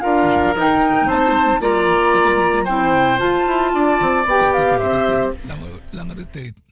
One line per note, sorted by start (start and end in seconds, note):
0.00 0.55 D4
0.00 0.53 F4
0.00 1.07 A#4
0.00 0.53 F5
0.55 1.06 D#4
0.55 1.59 D#4
0.55 1.08 G5
1.06 1.59 C4
1.06 1.60 C5
1.06 1.61 A5
1.59 2.66 A#3
1.59 2.66 F4
1.59 2.64 D5
1.59 2.65 A#5
2.64 3.19 C4
2.64 3.18 E4
2.64 3.70 C5
2.64 3.18 G5
3.18 4.24 F4
3.18 3.45 F4
3.18 4.25 A5
3.46 3.73 E4
3.73 4.00 D4
3.73 4.78 D5
4.01 4.25 C4
4.25 4.78 B3
4.25 5.35 G4
4.25 4.53 G5
4.53 4.78 F5
4.78 5.35 C4
4.78 5.31 C5
4.78 5.31 E5